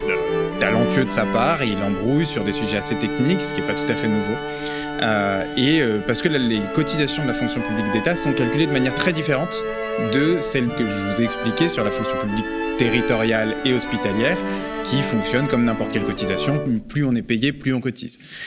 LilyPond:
<<
  \new Staff \with { instrumentName = "violin" } { \time 4/4 \tempo 4 = 115 a'4 d''4 e''2 | fis''1~ | fis''1~ | fis''8 e''4 fis''4 gis''4 a''8~ |
a''8 fis''4 e''2~ e''8~ | e''8 f''4 g''4 e''4 a''8~ | a''8 g''4 fis''2 e''8~ | e''2. d''4 | }
  \new Staff \with { instrumentName = "violin" } { \time 4/4 fis'8 g'8 a'4 b'4 a'4~ | a'1~ | a'1~ | a'2~ a'8 b'4 a'8~ |
a'4 b'8 cis''2~ cis''8~ | cis''8 d''2 c''4 a'8~ | a'2~ a'8 b'4. | a'2~ a'8 g'8 fis'4 | }
  \new Staff \with { instrumentName = "viola" } { \time 4/4 d'2. cis'4 | d'1~ | d'1~ | d'8 a4 d'2 e'8~ |
e'8 fis'8 gis'8 a'2~ a'8~ | a'4. g'2 e'8~ | e'4. d'2~ d'8~ | d'2 cis'4 a4 | }
  \new Staff \with { instrumentName = "cello" } { \time 4/4 d8 e8 fis4 g4 a4 | d1~ | d2.~ d8 d'8~ | d'8 cis'4 d'4 b4 cis'8~ |
cis'8 d'4 a2~ a8~ | a8 d'4 b4 c'4 cis'8~ | cis'4. d'8 cis'8 b8 a8 g8 | a8 g8 a4 a,4 d4 | }
>>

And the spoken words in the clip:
euh, talentueux de sa part, il embrouille sur des sujets assez techniques, ce qui n'est pas tout à fait nouveau. et parce que les cotisations de la fonction publique d'État sont calculées de manière très différente de celles que je vous ai expliquées sur la fonction publique territoriale et hospitalière qui fonctionne comme n'importe quelle cotisation. Plus on est payé, plus on cotise.